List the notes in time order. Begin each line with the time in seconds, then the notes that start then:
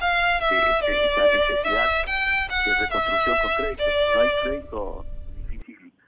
0.00 F5
0.40 E5
0.81 D5
1.64 E5
2.06 G5
2.49 F#5
2.90 E5
3.78 D5